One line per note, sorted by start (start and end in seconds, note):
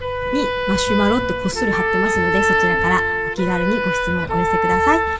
0.00 1.55 B4
1.55 3.36 A4
3.37 4.28 B4
4.29 5.19 A4